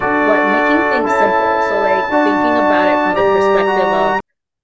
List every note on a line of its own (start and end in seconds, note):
0.00 1.07 D4
0.00 1.04 F#4
0.00 2.09 A4
0.00 1.04 D5
1.04 2.08 C#4
1.04 2.09 E4
1.04 3.15 A5
2.08 3.13 D4
2.08 3.14 F#4
2.08 4.20 D5
3.14 4.20 G3
3.14 3.66 G4
3.14 4.20 A#5
3.66 4.19 F#4